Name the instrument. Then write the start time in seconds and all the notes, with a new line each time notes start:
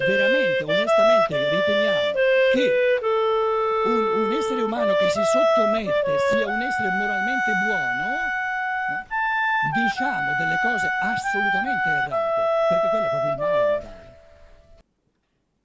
clarinet
0.00 C5
0.67 D5
0.86 E5
1.31 D5
2.14 C5
2.56 B4
3.01 A4
4.75 D5
5.14 E5
5.85 D5
6.03 C#5
6.45 F#5
9.10 A5
9.71 G5
9.95 F#5
11.22 G5
11.65 F#5
12.10 E5
13.37 D5